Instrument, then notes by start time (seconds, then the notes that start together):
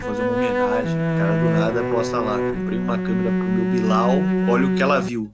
cello
0.01 B3
0.84 E3
1.68 B2
2.54 F#3